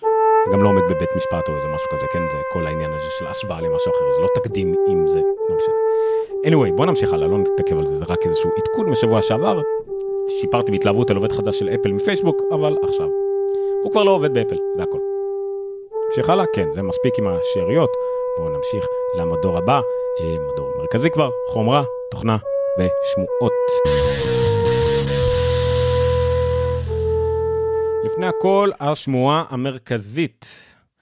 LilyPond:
\new Staff \with { instrumentName = "horn" } { \time 4/4 \tempo 4 = 67 a'8 b'8 c''2. | b'4 g'4 a'4 g'4~ | g'4 a'2 g'4~ | g'1~ |
g'4.~ g'16 a'4 b'4~ b'16~ | b'1~ | b'4 cis''4 b'4 ais'4 | b'2 a'2 | }